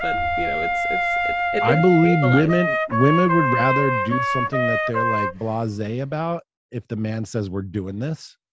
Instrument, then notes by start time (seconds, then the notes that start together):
trumpet
0.00 F5
2.48 D#5
2.90 C#5
3.28 C5
4.09 C#5
4.52 D#5
4.94 C5